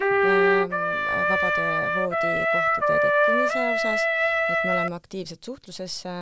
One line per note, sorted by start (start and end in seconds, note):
0.00 0.68 G4
0.71 2.10 D5
2.10 2.80 E5
2.80 3.49 D5
3.49 4.88 E5